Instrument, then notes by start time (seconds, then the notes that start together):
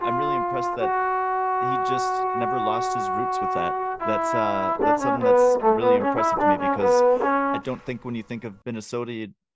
trombone
0.00 F4
0.79 F#4
4.00 E4
4.81 D4
4.99 C#4
5.19 B3
5.60 A3
5.80 B3
6.00 C#4
6.16 E4
6.39 D4
6.58 C#4
6.80 B3
7.22 C#4